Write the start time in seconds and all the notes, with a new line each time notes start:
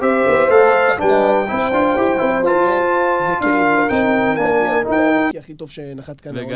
0.00 C4 G4 C5 E5
0.28 B3
0.48 A3 A4 F5
0.97 G3 D4 B4 G5
1.47 C4 E4 C5
1.71 D4 F4
1.96 E4 G4
2.17 C4 E4
2.42 F4 A5
3.40 D4 A#4 F5
3.89 C4 D#4 G5
4.35 A#3 D4 G#5
4.84 D#4
4.91 G5